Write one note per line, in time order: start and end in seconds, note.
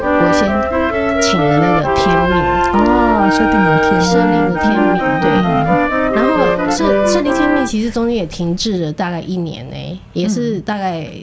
0.00 0.46 B3
0.00 0.46 D4
0.00 0.68 G4
0.00 0.46 D5
0.46 0.90 C4
0.46 0.71 C4
0.46 1.36 E5
0.71 0.90 E4
0.71 0.92 C5
0.90 1.35 C#4
0.90 1.12 A4
0.90 1.60 E5
1.14 1.37 A#4
1.35 1.80 D4
1.35 1.82 A4
1.35 1.81 F5
1.61 1.83 D5
1.82 2.29 E4
1.82 2.25 G4
1.82 2.73 C5
1.82 2.27 G5
2.25 3.16 F4
2.25 2.75 F4
2.25 2.72 A5
2.72 3.18 D4
2.72 4.97 A#4
2.72 3.17 A#5
3.17 4.08 D#4
3.17 3.62 D#4
3.17 4.05 G5
3.62 4.07 D#3
4.05 4.54 A#3
4.05 4.51 D4
4.05 4.50 F5
4.51 4.73 D#4
4.51 4.74 D#4
4.51 5.42 G5
4.73 4.97 D4
4.73 4.95 F4
4.97 5.19 C4
4.97 5.19 D#4
4.97 5.65 D#5
5.19 5.42 A#3
5.19 5.41 D4
5.42 5.65 A3
5.42 5.66 C4
5.42 5.87 F5
5.65 5.88 B3
5.65 5.89 D4
5.65 6.10 D5
5.88 6.34 C4
5.88 6.10 D#4
5.88 6.33 D#5
6.10 6.32 G4
6.10 6.57 C5
6.33 6.77 F3
6.33 6.55 G#4
6.33 6.56 D5
6.55 6.77 D4
6.55 6.66 B4
6.55 6.67 D#5
6.66 6.76 A4
6.66 6.78 F5
6.76 7.22 G3
6.76 7.02 G4
6.76 7.22 B4
6.76 7.23 D5
7.02 7.23 F4
7.22 7.67 C3
7.22 7.69 E4
7.22 7.72 G4
7.22 7.68 C5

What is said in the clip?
我先请了那个天命，啊，设定你的天命，设定的天命，对。嗯然后设设立天命，其实中间也停滞了大概一年呢，也是大概